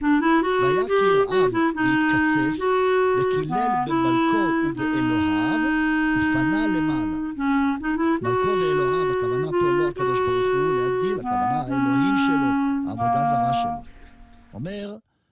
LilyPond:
\new Staff \with { instrumentName = "clarinet" } { \time 4/4 \tempo 4 = 139 d'8 e'8 fis'4 g'4 fis'8 e'8 | dis'2 fis'2 | b4 e'2 dis'4~ | dis'1~ |
dis'4 cis'4 dis'8 e'8 fis'4~ | fis'2 f'4 fis'4~ | fis'2 b4 cis'4~ | cis'2 ais2 | }